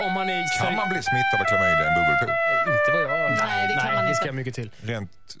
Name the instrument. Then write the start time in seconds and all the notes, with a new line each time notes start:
trumpet
0.00 F#5
1.05 G5
1.44 E5
1.84 F5
2.26 E5
2.65 D5
3.07 E5
3.48 F#5
3.88 E5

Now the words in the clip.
om han är... Kan man bli smittad av klamydia i en bubbelpool? Inte vad jag... Nej, det kan man det ska inte. mycket till. Rent